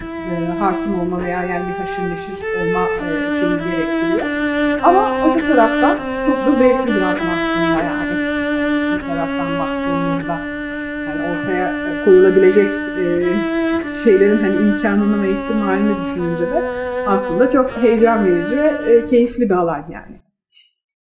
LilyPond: \new Staff \with { instrumentName = "cello" } { \time 4/4 \tempo 4 = 100 e'2 g'2 | a'4 d'4 e'4 d'4 | c'4 d'4 c'4. d'8 | e'4 d'2 cis'4~ |
cis'4 d'2.~ | d'2 e'4 d'4~ | d'4 cis'2 b4~ | b4. ais8 d'2 | }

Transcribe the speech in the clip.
e, hakim olma veya yani bir haşır neşir olma e, şeyi gerektiriyor. Ama öte taraftan çok da zevkli bir alan aslında yani bir taraftan baktığımızda hani ortaya koyulabilecek e, şeylerin hani imkanını ve ihtimalini düşününce de aslında çok heyecan verici ve e, keyifli bir alan yani.